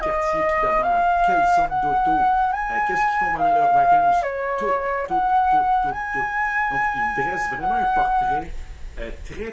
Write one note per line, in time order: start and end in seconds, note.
0.00 0.82 D#5
0.82 1.67 F5
1.69 2.52 F#5
2.52 3.36 G#5
3.38 4.22 F5
4.22 5.07 C#5
5.07 5.91 F#5
5.91 7.59 G#5
7.59 8.44 F#5